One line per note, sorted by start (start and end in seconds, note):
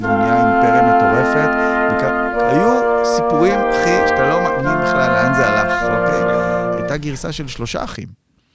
0.00 2.31 A3
0.00 2.33 C4
0.00 3.46 F4
0.00 1.13 F5
1.13 2.28 D#5
2.31 4.63 A#3
2.31 3.46 A#3
2.31 3.47 D5
3.46 4.61 D#3
3.46 4.63 G4
3.46 5.77 C5
4.63 5.77 F3
4.63 5.79 A3
4.63 6.94 F4
5.77 6.93 A#2
5.77 6.94 F3
5.77 6.95 D5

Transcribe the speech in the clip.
והוא נהיה אימפריה מטורפת. והיו סיפורים, אחי, שאתה לא מאמין בכלל לאן זה הלך, אוקיי? הייתה גרסה של שלושה אחים,